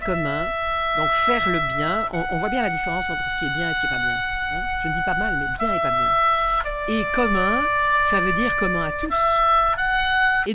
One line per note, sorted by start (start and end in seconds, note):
0.00 2.09 E5
2.12 5.59 F#5
5.59 6.63 E5
6.63 9.08 D5
9.10 9.76 E5
9.76 10.46 F#5